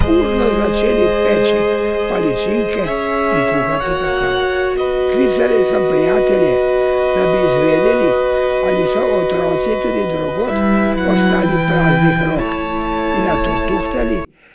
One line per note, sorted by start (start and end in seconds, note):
0.00 2.85 G#3
0.00 3.81 G#4
0.00 2.87 C5
0.00 2.85 D#5
2.85 3.80 C#4
2.85 4.77 C#5
2.85 3.80 E5
3.80 4.76 A#3
3.80 10.48 F#4
3.80 4.75 F#5
4.76 10.47 B3
4.76 12.38 B4
4.76 10.46 D#5
10.46 10.95 G3
10.46 14.25 E4
10.46 10.93 E5
10.95 11.42 F#3
10.95 11.41 F#5
11.41 12.37 E3
11.41 12.37 G5
12.38 14.25 A3
12.38 14.25 C#5
12.38 14.25 A5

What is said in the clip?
urno začeli peči paličinke in kuhati kakav. Klicali so prijatelje, da bi izvedeli, ali so otroci tudi drugot ostali praznih rok in na to tuhtali,